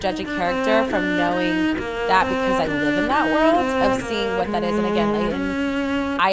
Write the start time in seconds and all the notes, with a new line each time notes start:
0.01 D#4
0.25 D4
0.45 C4
0.91 D4
1.32 D#4
1.78 A#3
2.20 C4
2.67 D4
3.13 D#4
3.55 C4
4.00 A#3
4.45 G#3
5.31 C#4